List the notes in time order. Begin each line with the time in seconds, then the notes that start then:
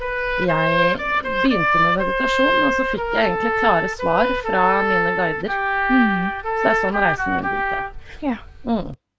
0.00 B4
0.47 C5
0.98 D5
1.23 C5
1.49 D5
1.98 C5
2.97 A#4
3.21 A4
3.98 B4
4.43 A4
5.47 G4
6.43 A4
6.92 G4
7.17 F#4
7.42 G4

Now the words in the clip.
jeg begynte med meditasjon, og så fikk jeg egentlig klare svar fra mine guider. Mm. Så det er sånn reisen min begynte. Ja. Mm.